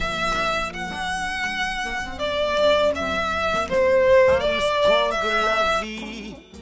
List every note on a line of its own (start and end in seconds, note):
0.00 0.73 E5
0.73 2.18 F#5
2.18 2.91 D5
2.95 3.68 E5
3.69 4.39 C5
4.39 5.11 D5
5.11 5.84 E5